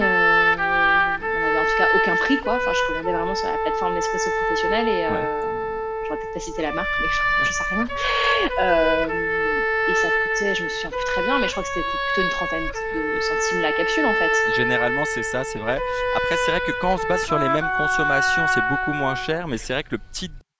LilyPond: \new Staff \with { instrumentName = "oboe" } { \time 4/4 \tempo 4 = 99 a'4 g'4 a'2 | b'4 a'2.~ | a'2. d''4~ | d''4 cis''4 b'4 a'4~ |
a'2 b'4 cis''4~ | cis''4 a'2.~ | a'2 b'2 | a'8 e'8 fis'2. | }